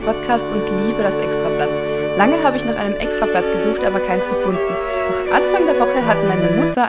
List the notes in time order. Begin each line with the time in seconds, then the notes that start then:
0.00 D3 A3 F#4 D5
3.02 D4 F#4 A4
3.40 C#4
3.76 B3 B4
4.18 G4
4.51 A#3 C#5 E5
4.89 F#4
5.25 B3 B4 D5
5.63 C#5
6.00 E3 G4 D5
6.38 E4